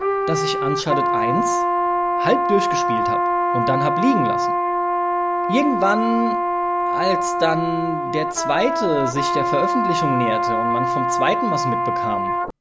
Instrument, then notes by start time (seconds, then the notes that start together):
trombone
0.00 G4
0.87 F4
8.36 E4
9.15 F4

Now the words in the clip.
dass ich Uncharted 1 halb durchgespielt habe und dann hab liegen lassen. Irgendwann, als dann der zweite sich der Veröffentlichung näherte und man vom zweiten was mitbekam,